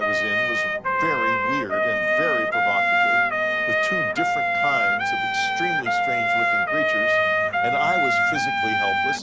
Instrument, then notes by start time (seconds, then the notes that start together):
trumpet
0.00 D#5
0.84 C5
1.69 D#5
2.51 F5
3.30 D#5
4.16 F5
4.99 G5
5.85 F5
6.66 D#5
7.52 F5
8.34 G5